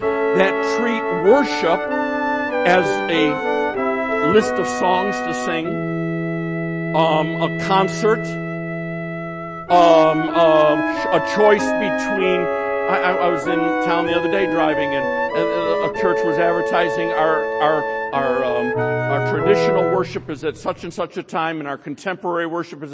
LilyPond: <<
  \new Staff \with { instrumentName = "trumpet" } { \time 4/4 \tempo 4 = 96 e''2 fis''4 a''4 | g''4 fis''4 e''4 dis''4~ | dis''4 e''2.~ | e''2.~ e''8 fis''8~ |
fis''8 gis''4 a''4 gis''4 e''8~ | e''4. fis''4 gis''4 a''8~ | a''8 b''4 a''2~ a''8~ | a''4 gis''4 fis''4 e''4 | }
  \new Staff \with { instrumentName = "horn" } { \time 4/4 a'1 | b'4 a'4 g'8 a'8 b'4~ | b'1~ | b'1~ |
b'4. cis''4 dis''4 cis''8~ | cis''4. b'2 cis''8~ | cis''8 d''4 cis''2~ cis''8~ | cis''4 b'8 a'4 gis'4. | }
  \new Staff \with { instrumentName = "trombone" } { \time 4/4 cis'2 d'2~ | d'4 c'8 d'8 e'4 fis'4~ | fis'4 gis'2.~ | gis'2.~ gis'8 fis'8~ |
fis'8 e'2 dis'4 gis'8~ | gis'4. fis'4 e'4.~ | e'1~ | e'2 dis'4 b4 | }
  \new Staff \with { instrumentName = "tuba" } { \time 4/4 a2 d'4 c'4 | b8 g8 a8 b8 c'4 b4~ | b4 e2.~ | e2.~ e8 dis'8~ |
dis'8 e'8 dis'8 cis'4 c'4 cis'8~ | cis'4. dis'4 e'8 dis'8 cis'8 | b8 a8 gis8 a2~ a8~ | a4 b4 b,4 e4 | }
>>